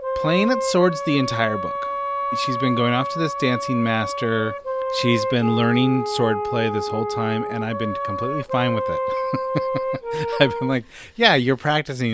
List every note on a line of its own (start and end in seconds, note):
0.00 0.76 C5
0.76 4.61 C#5
4.64 5.36 C5
5.36 7.67 G#4
7.67 8.44 C#5
8.48 10.00 C5
10.00 10.77 A#4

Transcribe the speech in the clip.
playing at swords the entire book. She's been going off to this dancing master. She's been learning swordplay this whole time, and I've been completely fine with it. I've been like, "Yeah, you're practicing.